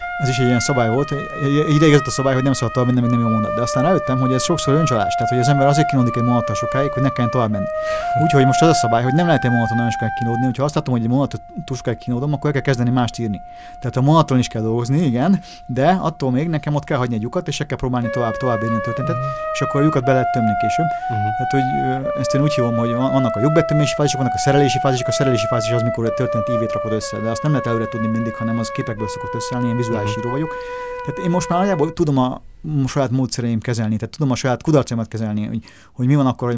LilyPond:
\new Staff \with { instrumentName = "flute" } { \time 4/4 \tempo 4 = 60 f''4 dis''2 d''4~ | d''8 dis''8 f''4 d''4. dis''8 | f''4 g''4. f''4.~ | f''1~ |
f''2 cis''4 dis''4 | f''4 fis''4 d''4 e''4 | fis''4 e''4 d''4 cis''4~ | cis''4 b'2. | }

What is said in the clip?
ez is egy ilyen szabály volt, ideig ez a szabály, hogy nem szabad tovább menni, még nem jó mondat. De aztán rájöttem, hogy ez sokszor öncsalás, tehát hogy az ember azért kínódik egy mondattal sokáig, hogy ne kelljen tovább menni. Úgyhogy most az a szabály, hogy nem lehet egy monaton nagyon sokáig kínódni, hogyha azt látom, hogy egy monatot túl sokáig kínódom, akkor el kell kezdeni mást írni. Tehát a monaton is kell dolgozni, igen, de attól még nekem ott kell hagyni egy lyukat, és kell próbálni tovább, tovább írni a történetet, uh-huh. és akkor a lyukat be lehet tömni később. Uh-huh. Tehát, hogy ezt én úgy hívom, hogy vannak a lyukbetömési fázisok, vannak a szerelési fázisok, a szerelési fázis az, mikor a történet ívét rakod össze, de azt nem lehet előre tudni mindig, hanem az képekből szokott összeállni, én vizuális uh-huh. író vagyok. Tehát én most már nagyjából tudom a saját módszereim kezelni, tehát tudom a saját kudarcaimat kezelni, hogy, hogy mi van akkor, hogy